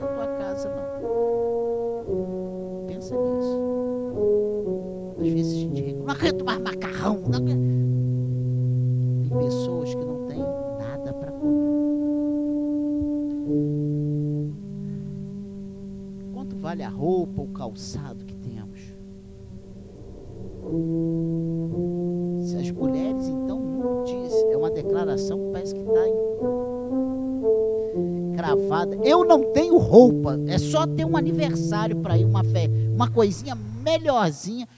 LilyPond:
\new Staff \with { instrumentName = "tuba" } { \time 4/4 \tempo 4 = 58 cis'4 ais4 fis4 b4 | gis8 fis8 e8 cis8 fis4 b,4~ | b,4 b4 cis'4 d'4~ | d'4 d4 g2~ |
g1 | e4 f4 c'4 b8 a8 | g4 a8 b8 c'8 a8 f8 g8 | a4 d4 e4 a,4 | }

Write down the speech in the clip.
da tua casa, não. Pensa nisso. Às vezes a gente reclama, não aguento mais macarrão. Tem pessoas que não têm nada para comer. Quanto vale a roupa, o calçado que temos? As mulheres, então, nunca diz, é uma declaração que parece que está cravada. Eu não tenho roupa, é só ter um aniversário para ir, uma fé, uma coisinha melhorzinha.